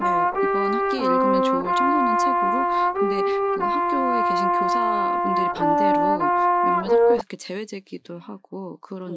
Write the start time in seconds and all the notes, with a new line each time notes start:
0.00 F4
0.34 G4
0.99 C4
1.65 F4
2.94 G4
3.60 F4
5.59 D4
6.19 F4
6.84 A#3